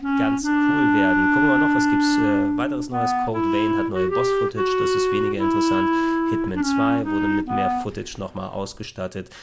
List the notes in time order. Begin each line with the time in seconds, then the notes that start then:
0.00 C#4
0.41 D4
2.88 B3
3.31 E4
3.92 F#4
4.09 G4
4.54 F#4
5.36 E4
6.53 D4
6.62 C#4
7.02 D#4
7.44 B3